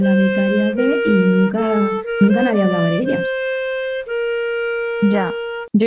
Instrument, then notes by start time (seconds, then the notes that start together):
clarinet
0.00 C5
0.75 A#4
1.53 A4
2.04 A#4
2.29 C5
2.52 D5
3.03 C5
4.06 A#4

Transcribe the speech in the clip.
la becaria de y nunca, nunca nadie hablaba de ellas. Ya, yo